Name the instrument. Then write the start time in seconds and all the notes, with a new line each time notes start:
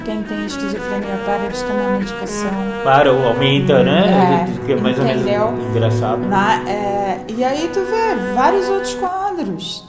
cello
0.00 E4
0.26 D#4
0.50 C#4
0.77 B3
1.02 A#3
1.51 B3
2.02 A#3
2.27 G#3
2.53 A#3
3.05 B3
3.55 F#3
4.54 B2
7.57 B3